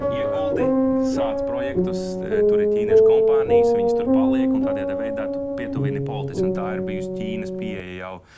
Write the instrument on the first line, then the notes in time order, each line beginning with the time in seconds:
tuba
0.00 C#4
0.58 C4
1.15 C#4
1.75 F#3
2.29 G#3
2.88 A3
3.48 A#3
4.05 C4
4.61 C#4
5.75 C#3
6.35 F#3